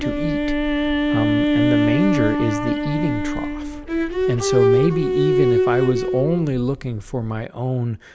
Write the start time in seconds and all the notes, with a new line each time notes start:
0.00 D4
3.88 E4
4.10 F#4
4.39 G4
4.89 F#4